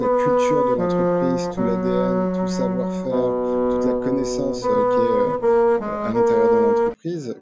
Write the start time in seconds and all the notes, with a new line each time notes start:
0.00 B3
0.77 F3
1.55 F#3
3.08 B2
4.61 B3
5.41 A#3
5.79 G#3
6.13 A#3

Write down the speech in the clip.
la culture de l'entreprise, tout l'ADN, tout le savoir-faire, toute la connaissance euh, qui est euh, à l'intérieur de l'entreprise